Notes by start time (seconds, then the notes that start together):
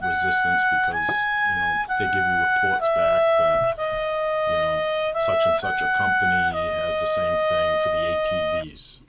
0.00 F#5
0.92 G#5
1.87 F#5
2.80 E5
3.76 D#5
5.13 E5
5.61 F#5
6.52 D#5